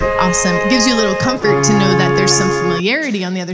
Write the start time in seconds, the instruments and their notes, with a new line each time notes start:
0.00 double bass G#3, cello G#4, saxophone C5, trumpet D#5
1.40 double bass C#3, cello F4, saxophone G#4, trumpet C#5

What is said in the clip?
awesome. It gives you a little comfort to know that there's some familiarity on the other